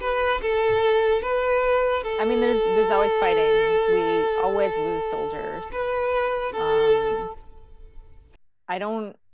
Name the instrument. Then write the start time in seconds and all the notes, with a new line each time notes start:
violin
0.00 B4
0.41 A4
1.22 B4
2.03 A4
5.71 B4
6.52 A4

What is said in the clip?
I mean, there's there's always fighting. We always lose soldiers. Um, I don't